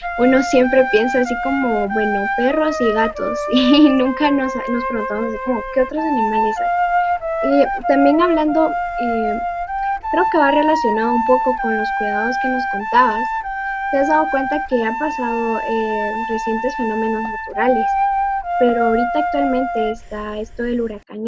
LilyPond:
\new Staff \with { instrumentName = "flute" } { \time 4/4 \tempo 4 = 96 f''4 g''4 f''4 g''4 | dis''4 d''4. c''4.~ | c''4. a''4 f''4 e''8 | f''16 g''16 f''8 e''8 f''2 g''8 |
a''8 ais''4 a''4 g''4.~ | g''8 a''4 g''2 a''8~ | a''1 | g''4. f''2~ f''8 | }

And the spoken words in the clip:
uno siempre piensa así como, bueno, perros y gatos, y nunca nos, nos preguntamos así como, ¿qué otros animales hay? Y también hablando, eh, creo que va relacionado un poco con los cuidados que nos contabas. Te has dado cuenta que han pasado eh, recientes fenómenos naturales, pero ahorita actualmente está esto del huracán